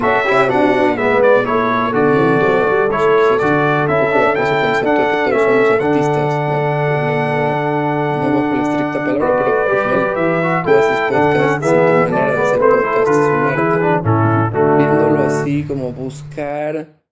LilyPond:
<<
  \new Staff \with { instrumentName = "trumpet" } { \time 4/4 \tempo 4 = 124 e''4 fis''4 e''8 d''8 cis''4 | d''2 cis''4 d''4 | e''4 g''4 fis''4 e''4 | fis''1~ |
fis''2. d''4~ | d''4 e''4 g''4 fis''4 | e''4 d''4 c''4 b'4~ | b'4 a'4 fis'2 | }
  \new Staff \with { instrumentName = "horn" } { \time 4/4 a'8 g'8 fis'4 b'4 a'4~ | a'1~ | a'1~ | a'1~ |
a'2. b'4~ | b'2 a'2 | gis'4 a'8 b'4 a'4. | gis'4 e'4 d'2 | }
  \new Staff \with { instrumentName = "trombone" } { \time 4/4 fis'8 e'8 d'4 b4 e'4 | fis'2 e'4 fis'4 | e'8 d'8 e'4 d'4 cis'4 | d'1~ |
d'2. fis'4 | g'4. fis'8 e'4 d'8 cis'8 | b4 a8 b8 c'8 e'8 f'4 | e'8 d'8 cis'4 a2 | }
  \new Staff \with { instrumentName = "tuba" } { \time 4/4 cis'4 d'4 gis4 a4 | d8 e8 fis8 g8 a4 d4 | cis'2 d'4 a4 | d1~ |
d4 d'2 b8 a8 | g8 fis8 e4 a4 d4 | e4 fis8 gis8 a4 d4 | e4 a,4 d2 | }
>>